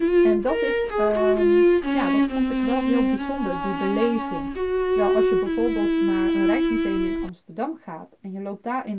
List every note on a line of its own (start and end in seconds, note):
0.00 0.44 F4
0.48 0.89 A#4
0.89 1.12 G#4
1.15 1.36 F#4
1.36 1.81 F4
1.82 2.28 C#4
2.29 3.18 C4
3.18 4.54 C#4
4.55 5.45 F#4
5.45 7.27 E4